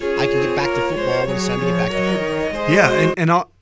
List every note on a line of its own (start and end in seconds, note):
0.00 0.32 C#4
0.00 1.26 F4
0.00 0.61 G#4
0.00 1.87 C#5
0.34 0.62 C4
0.61 0.94 A#3
0.61 0.92 A#4
0.94 1.10 G#3
0.94 1.27 C5
1.13 1.26 A#3
1.26 1.58 F#3
1.26 1.88 G#4
1.26 2.52 C#5
1.59 1.89 F3
1.88 2.18 F#3
1.88 2.51 A#4
1.88 3.14 D#5
2.18 2.50 D#3
2.50 3.13 G#3
2.50 2.84 G#4
2.50 3.14 C5
2.84 3.14 F#4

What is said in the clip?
I can get back to football when it's time to get back to football. Yeah, and and I